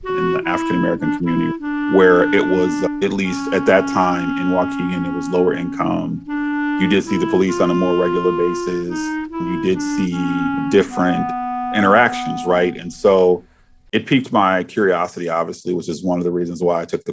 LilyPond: \new Staff \with { instrumentName = "clarinet" } { \time 4/4 \tempo 4 = 149 fis'4 e'4. d'8 e'4 | d'1 | cis'1~ | cis'2.~ cis'8 d'8~ |
d'4. e'4 f'4.~ | f'2 dis'4 e'4 | d'4 cis'2 b4~ | b1 | }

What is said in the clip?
in the African American community, where it was, at least at that time in Waukegan, it was lower income. You did see the police on a more regular basis. You did see different interactions, right? And so it piqued my curiosity, obviously, which is one of the reasons why I took the